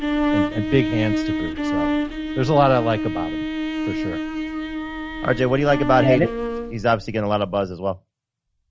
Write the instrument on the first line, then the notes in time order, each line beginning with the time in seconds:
viola
0.00 D4
0.50 D#4
1.57 D4
2.10 D#4
5.68 D4
6.22 A#3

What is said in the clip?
and, and big hands to boot. So there's a lot I like about him for sure. RJ, what do you like about yeah, Hayden? He's obviously getting a lot of buzz as well.